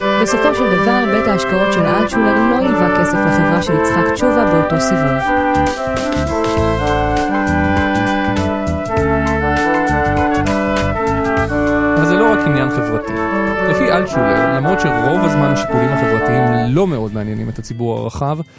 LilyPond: <<
  \new Staff \with { instrumentName = "flute" } { \time 4/4 \tempo 4 = 115 d''2 e''4 d''4 | c''4 d''4 b'4 c''4 | d''4 e''4 g''4 e''4~ | e''4 fis''4 g''2 |
e''2 fis''2 | e''2 d''2~ | d''4 cis''4 d''4 e''4 | fis''4 e''2 fis''4 | }
  \new Staff \with { instrumentName = "oboe" } { \time 4/4 b'8 c''8 d''4. c''4 b'8 | g'4 a'4 g'4 a'4 | g'1 | c''2 b'2~ |
b'4 a'2~ a'8 b'16 cis''16 | b'4 a'8 g'8 fis'2~ | fis'4 a'2 g'4 | fis'4 b'4 a'2 | }
  \new Staff \with { instrumentName = "clarinet" } { \time 4/4 g'2.~ g'8 f'8 | e'4 d'2 e'4 | d'4 c'4 d'4 c'8 d'8 | e'4 d'2.~ |
d'4 cis'4 d'2~ | d'4 cis'4 d'2~ | d'4 e'4 fis'4 cis'4 | d'2 cis'4 a4 | }
  \new Staff \with { instrumentName = "bassoon" } { \time 4/4 g8 a8 b8 g8 c'4 g4 | c4 fis4 g4 a4 | b4 c'4 b4 c'4 | a4 d4 g2~ |
g4 a4 d8 e8 d4 | g4 a4 d2~ | d4 a8 g8 fis4 e4 | d4 g4 a4 d4 | }
>>